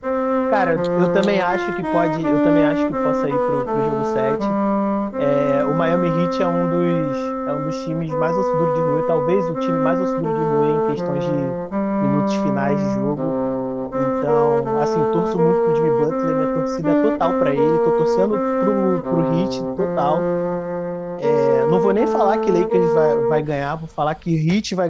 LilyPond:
\new Staff \with { instrumentName = "bassoon" } { \time 4/4 \tempo 4 = 82 c'4 f4 f'8 dis'8 d'4 | c'8 b8 a4 g4 c'4~ | c'2. b4~ | b4 c'4 a4 f4 |
g2 c4 c'8 ais8 | a4 ais4 c'4 d'8 c'8 | ais4 c'4 c4 f4~ | f4 ais4 a4 ais4 | }